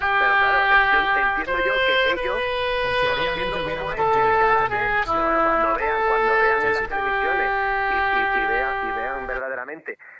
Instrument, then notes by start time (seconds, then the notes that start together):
oboe
0.00 G4
1.46 C5
2.16 B4
3.97 A4
4.69 G#4
5.06 E4
5.79 A4
6.90 G4